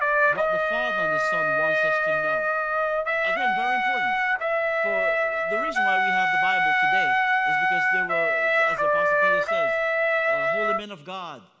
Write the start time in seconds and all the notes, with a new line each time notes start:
0.00 D5
0.36 D#5
3.05 E5
3.36 F#5
4.39 E5
5.74 F#5
8.08 E5
8.77 D5
9.47 E5